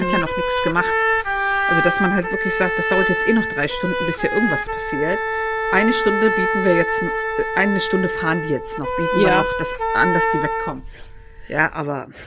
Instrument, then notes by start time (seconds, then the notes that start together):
oboe
0.00 C5
0.25 B4
0.76 A4
1.24 G4
2.22 A4
3.69 B4
4.17 G#4
4.66 A4
8.82 B4
9.79 A4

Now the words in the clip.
hat ja noch nichts gemacht. Also, dass man halt wirklich sagt, das dauert jetzt eh noch drei Stunden, bis hier irgendwas passiert. Eine Stunde bieten wir jetzt, äh, eine Stunde fahren die jetzt noch, bieten wir Ja. noch das an, dass die wegkommen. Ja, aber,